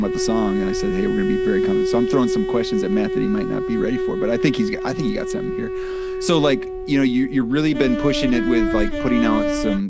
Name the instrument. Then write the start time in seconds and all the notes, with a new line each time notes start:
viola
0.01 F#4
7.73 D4
8.32 E4
8.91 D4